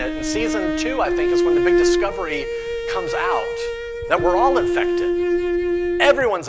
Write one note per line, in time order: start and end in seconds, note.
0.00 1.03 D#4
1.04 2.07 F4
2.07 4.14 A#4
4.14 6.21 F4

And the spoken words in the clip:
it, in season two, I think, is when the big discovery comes out that we're all infected. Everyone's